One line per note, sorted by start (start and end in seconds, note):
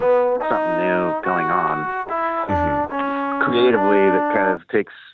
0.00 0.40 B3
0.41 1.23 D#4
1.23 2.06 F#4
2.09 2.48 E4
2.48 2.89 D4
2.90 3.73 C#4
3.74 4.57 D4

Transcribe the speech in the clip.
something new going on. Hmm creatively that kind of takes